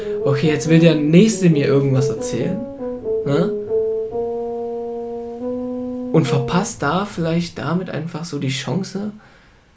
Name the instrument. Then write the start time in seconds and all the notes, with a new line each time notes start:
tuba
0.00 G#3
0.19 A3
0.44 A#3
0.64 B3
1.07 E3
1.29 F#3
1.50 G#3
1.94 A3
2.17 B3
2.38 C#4
2.78 B3
3.03 A3
3.23 G#3
3.67 A3
4.10 A#3
5.40 B3
6.25 A#3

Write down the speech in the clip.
okay, jetzt will der Nächste mir irgendwas erzählen. Ne? Und verpasst da vielleicht damit einfach so die Chance,